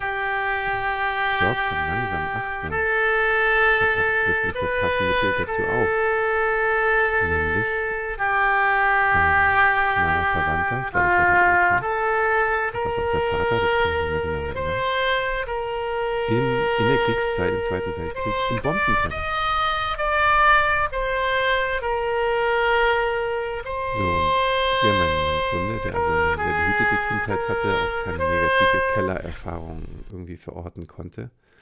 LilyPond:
\new Staff \with { instrumentName = "oboe" } { \time 4/4 \tempo 4 = 66 g'2. a'4~ | a'4 b'4 a'2~ | a'4 g'2. | f'4 a'4 ais'2 |
c''4 ais'2. | c''8 d''8 dis''4 d''4 c''4 | ais'2 c''2~ | c''8 ais'8 gis'4 ais'4 c''4 | }